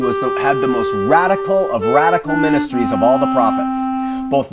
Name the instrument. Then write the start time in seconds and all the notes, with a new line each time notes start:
clarinet
0.00 G4
1.78 A4
2.24 D4
2.67 C4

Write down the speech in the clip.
was the, had the most radical of radical ministries of all the prophets. Both